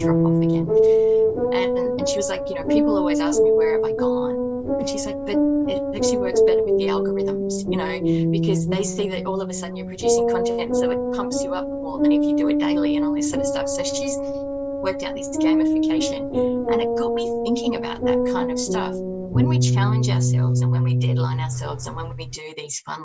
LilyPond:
\new Staff \with { instrumentName = "tuba" } { \time 4/4 \tempo 4 = 90 e4 a4 b4 cis'4 | d'4 a4 b4 cis'4 | d'8 cis'8 b8 a8 g4. fis8 | e4 fis2 ais4 |
b4 cis'4 d'2 | cis'2. dis'4 | cis'8 b8 ais2 b4 | fis4 b,2. | }